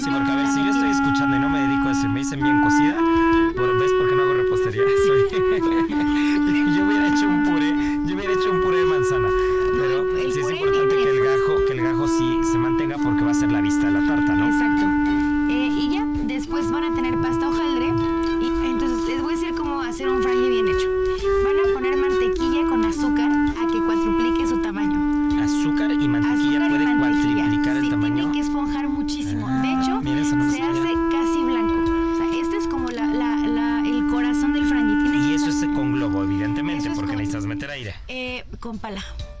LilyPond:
\new Staff \with { instrumentName = "clarinet" } { \time 4/4 \tempo 4 = 51 cis'2 d'8 e'8 fis'4 | g'8 fis'16 e'16 d'2 fis'4~ | fis'4 g'4 e'4 d'4~ | d'2 e'2~ |
e'4 fis'4 g'8 fis'8 e'8 d'8 | e'4 d'2.~ | d'4 c'8 d'8 e'2 | d'1 | }